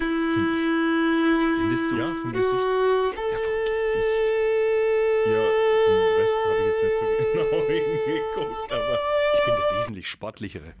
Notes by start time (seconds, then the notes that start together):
0.00 E4
2.33 F#4
3.16 A4
8.69 D5